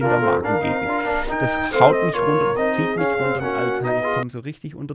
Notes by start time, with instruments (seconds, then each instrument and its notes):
0.00 tuba A#3, trombone D4, horn F4, trumpet A#4
0.19 tuba A3, trombone C4
0.40 tuba A#3, trombone D4, horn A#4, trumpet F5
0.61 tuba C4, trombone D#4
0.84 tuba D4, trombone F4
1.04 tuba A#3, trombone D4
1.28 tuba D#4, trombone D#4, trumpet G5
1.70 tuba A3, trombone C4, horn C5, trumpet F5
1.92 trumpet D#5
2.12 tuba A#3, trombone F4, horn A#4, trumpet C#5
2.56 tuba C4, trombone D#4, trumpet D#5
2.76 horn G#4
2.97 tuba C#4, trombone C#4, trumpet F5
3.19 trombone C4
3.39 tuba A#3, trombone C#4, horn F#4, trumpet F#5
3.82 tuba B3, trombone D#4, trumpet D#5
4.02 trombone F4, horn G#4